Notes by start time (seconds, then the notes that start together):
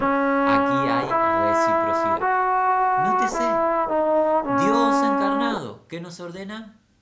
0.00 C#4
1.10 E4
2.20 F#4
3.33 E4
3.88 D#4
4.43 C#4